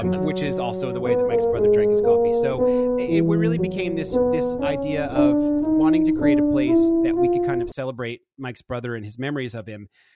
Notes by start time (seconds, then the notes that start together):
0.01 F#3
1.04 B3
1.30 A#3
1.56 G#3
2.03 A#3
2.58 B3
3.08 E3
3.57 F#3
4.12 B3
4.59 C#4
5.14 D4
5.62 D#4
6.20 D4
6.66 E4
7.16 F4